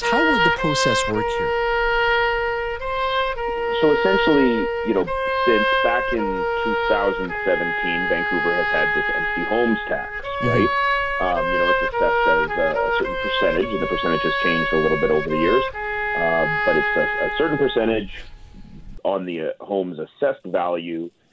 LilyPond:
\new Staff \with { instrumentName = "oboe" } { \time 4/4 \tempo 4 = 107 ais'4 c''4 ais'2~ | ais'4 c''4 ais'2~ | ais'4 c''2 ais'4~ | ais'4 gis'2.~ |
gis'2~ gis'16 cis''4.~ cis''16~ | cis''16 c''4 ais'4 gis'8 ais'8 c''8.~ | c''16 cis''2. c''8. | gis'1 | }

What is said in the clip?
How would the process work here? So, essentially, you know, since back in 2017, Vancouver has had this empty homes tax, mm-hmm. right? Mm-hmm. Um, you know, it's assessed as a, a, certain percentage, and the percentage has changed a little bit over the years, uh, but it's a, a, certain percentage on the uh, home's assessed value